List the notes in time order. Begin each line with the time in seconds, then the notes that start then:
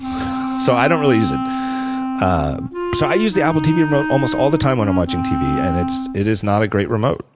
0.00 C4
2.71 F4
3.29 D#4
4.76 C#4
5.03 C4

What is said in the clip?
so I don't really use it. Uh, so I use the Apple TV remote almost all the time when I'm watching TV, and it's it is not a great remote.